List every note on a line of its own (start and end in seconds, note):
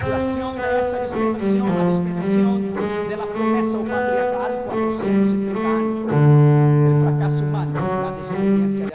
0.01 0.56 C4
0.56 1.12 B3
1.14 1.39 A3
1.39 1.67 G3
1.67 2.20 F3
2.20 2.76 G3
2.79 3.34 G#3
3.34 3.87 A3
3.87 4.70 B3
4.72 4.99 A3
5.02 5.54 G3
5.54 6.10 A3
6.10 7.77 D3
7.79 8.33 F#3
8.33 8.89 G3